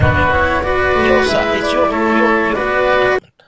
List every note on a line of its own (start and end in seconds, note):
0.00 0.94 B3
0.00 0.31 D4
0.00 0.61 F#4
0.00 0.33 B4
0.31 0.63 E4
0.31 0.62 C#5
0.62 1.27 F#4
0.62 1.91 B4
0.62 1.26 D5
0.94 1.26 A3
1.27 1.89 G#3
1.27 2.54 E4
1.27 1.59 E5
1.61 1.91 D5
1.89 2.53 A3
1.89 2.54 A4
1.89 2.53 C#5
2.53 3.19 B3
2.53 3.19 F#4
2.53 3.19 B4
2.53 3.17 D5